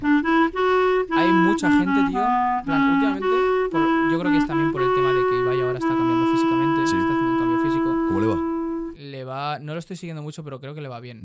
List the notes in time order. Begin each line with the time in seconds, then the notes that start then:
0.02 D4
0.22 E4
0.52 F#4
1.08 E4
1.60 D4
1.83 C#4
2.11 B3
2.64 C#4
3.18 F#4
3.70 E4
4.20 D4
4.48 E4
4.73 F#4
5.77 E4